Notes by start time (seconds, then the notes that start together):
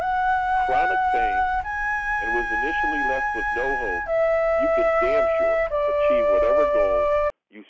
0.00 F#5
1.63 G#5
4.06 E5
5.69 D5